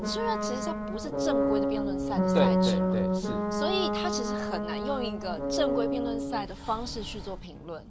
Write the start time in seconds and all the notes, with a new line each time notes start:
0.00 G#3
1.11 C#3
2.15 F#3
3.21 G#3
5.36 C#3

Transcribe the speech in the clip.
是因为其实它不是正规的辩论赛的赛制嘛？对，是。所以它其实很难用一个正规辩论赛的方式去做评论。